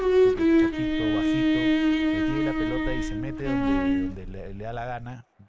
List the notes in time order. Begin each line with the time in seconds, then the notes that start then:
0.00 F#4
0.38 E4
0.72 D#4
3.42 C#4